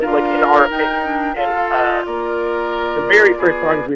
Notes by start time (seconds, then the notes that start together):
0.00 D4 F4 A#4 F5
0.68 D#4 G5
1.02 D4
1.33 F4 A4 F5
1.70 D#5
2.04 A#3 A#4 D5
3.37 B3 G#4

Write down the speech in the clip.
like in our opinion. And uh, the very first songs we